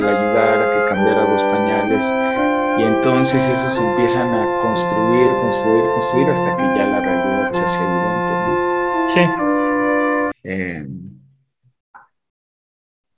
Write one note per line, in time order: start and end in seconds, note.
0.00 0.96 G#3
0.00 0.94 G#4
0.00 0.94 C5
0.00 0.94 F5
0.94 1.87 G3
0.94 1.89 D4
0.94 1.88 B4
0.94 3.74 G5
1.87 2.34 C4
1.87 2.34 E4
1.87 9.39 C5
2.34 2.82 D4
2.34 2.81 F4
2.81 3.29 E4
2.81 3.28 G4
3.29 3.76 C4
3.29 3.75 E4
3.74 7.03 F4
3.74 4.70 F4
3.74 6.55 A5
4.72 5.19 F3
5.19 5.63 G3
5.63 6.10 A3
6.11 6.56 F3
6.56 7.50 C4
6.56 7.51 G5
7.04 7.51 E4
7.51 8.45 F3
7.51 10.32 F4
7.51 9.38 A5
8.46 8.92 F4
8.92 9.38 E4
9.38 10.31 D4
9.38 10.32 B4
9.38 10.32 D5